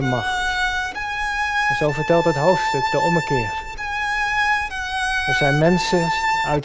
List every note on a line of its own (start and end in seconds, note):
0.00 0.94 F#5
0.95 1.88 G#5
1.88 3.76 A5
3.77 4.70 G#5
4.70 5.63 F#5
5.63 6.57 A5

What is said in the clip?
macht. En zo vertelt het hoofdstuk de ommekeer. Er zijn mensen uit